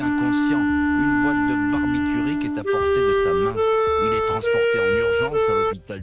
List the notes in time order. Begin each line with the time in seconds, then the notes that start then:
0.00 D4
2.64 G4
3.53 A4
4.42 A#4
5.31 A4